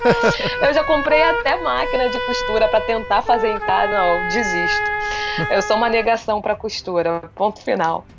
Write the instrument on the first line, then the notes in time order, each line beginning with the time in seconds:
oboe
0.00 A#4
0.38 B4
0.72 C#5
1.08 A#4
1.44 B4
3.25 A4
3.59 G#4